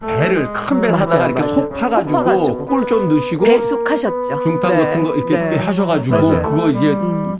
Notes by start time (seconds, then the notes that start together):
0.01 A3
0.34 G#3
0.69 F#3
1.04 E3
1.36 D3
1.69 C#3
2.03 B2
2.66 B3
3.39 A#3
4.04 B3
5.38 F#3
6.08 B3
6.41 A3
6.72 G3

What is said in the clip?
배를 큰배 사다가 이렇게 속 파가지고 꿀좀 넣으시고 배숙하셨죠. 중탕 네. 같은 거 이렇게 네. 하셔가지고 맞아요. 그거 이제 음.